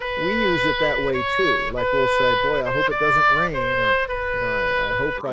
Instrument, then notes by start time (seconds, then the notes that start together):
oboe
0.00 B4
1.13 C#5
1.76 B4
2.65 C5
2.90 D5
3.53 C5
4.08 B4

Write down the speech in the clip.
we use it that way too. Like we'll say, boy, I hope it doesn't rain, or, you know, I, I hope right.